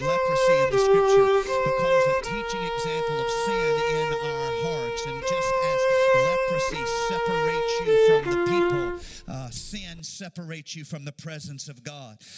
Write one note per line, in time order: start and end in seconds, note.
0.00 0.71 C5
0.71 1.46 G4
1.47 2.22 C5
2.23 5.22 A#4
5.22 6.72 C5
6.74 7.85 A#4
7.85 8.22 A4
8.25 9.00 F4